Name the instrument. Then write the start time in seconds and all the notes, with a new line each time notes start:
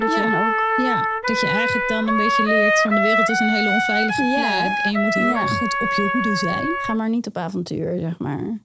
trumpet
0.00 A4
1.23 B4
2.06 C#5
2.46 D#5
2.90 E5
3.28 F#5
4.09 G#5
4.94 E5
5.34 C#5